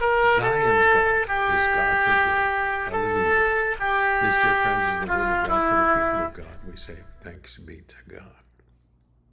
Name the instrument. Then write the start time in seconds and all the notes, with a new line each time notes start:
oboe
0.00 A#4
0.42 A4
1.27 G4
2.91 A4
3.80 G4
5.07 F4
5.47 E4